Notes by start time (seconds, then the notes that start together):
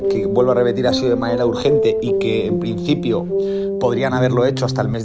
0.00 G3
0.84 C4
1.24 B3
1.64 A3
2.05 G3
2.47 F3
3.28 G3
4.11 C3